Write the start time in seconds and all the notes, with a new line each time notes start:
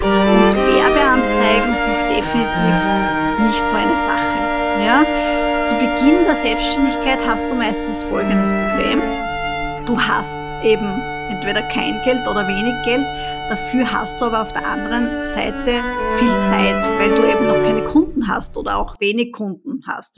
0.00 G3 G4 A#4 D5
0.25 F4 A4
0.53 C4 D#4 G4 D#5
0.85 A#3
1.12 G#3 C5 F5
1.65 A#3 D4 A#4
2.23 D#3 D#4 G5
2.54 F3
2.80 G3
3.09 D#3
3.37 A#3 D4 F5
8.13 G3 E5
8.70 A3 C#4 A4
8.95 F5
9.25 D3 D4
9.83 F#5
14.58 D4
15.43 C#4
15.70 B3 B4
15.97 A3
16.26 G3 E5
16.80 A3 C#4 A4
17.09 D5
17.39 D3 F#4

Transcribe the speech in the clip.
Und Werbeanzeigen sind definitiv nicht so eine Sache, ja. Zu Beginn der Selbstständigkeit hast du meistens folgendes Problem. Du hast eben entweder kein Geld oder wenig Geld. Dafür hast du aber auf der anderen Seite viel Zeit, weil du eben noch keine Kunden hast oder auch wenig Kunden hast.